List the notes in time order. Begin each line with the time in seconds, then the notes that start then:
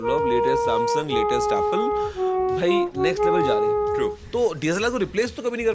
0.00 A#4
1.06 G#4
2.12 F#4
2.62 F4
2.92 F#4
3.14 G#4